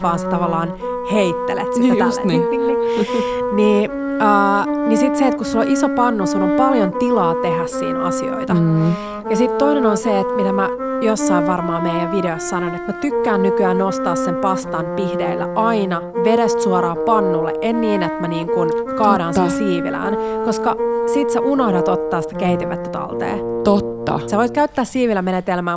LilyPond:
\new Staff \with { instrumentName = "bassoon" } { \time 4/4 \tempo 4 = 78 fis4 b2 ais4 | b4 cis'4 d'4 cis'4 | d'4 b4 c'4 gis4 | a4 b4 c'8 d'8 e'4 |
f'4 ais4 c'4 f4~ | f4 ais4 dis4 dis'4 | ais8 c'8 cis'4 a4 ais4 | dis4 f4 ais,2 | }